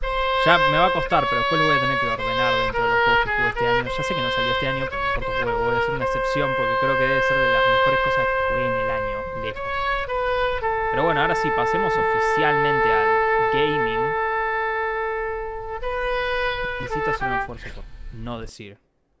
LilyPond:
\new Staff \with { instrumentName = "oboe" } { \time 4/4 \tempo 4 = 110 c''2 cis''2 | c''4 ais'4 gis'8 ais'8 c''4~ | c''4 cis''8 c''8 ais'4 c''4~ | c''1~ |
c''4. cis''4 b'4 a'8~ | a'1~ | a'1~ | a'4 b'2 a'8 g'8 | }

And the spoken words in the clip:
Ya me va a costar, pero después lo voy a tener que ordenar dentro de los juegos que jugué este año. Ya sé que no salió este año, pero me importa un huevo. Voy a hacer una excepción porque creo que debe ser de las mejores cosas que jugué en el año, lejos. Pero bueno, ahora sí, pasemos oficialmente al gaming. Necesito hacer un esfuerzo por no decir.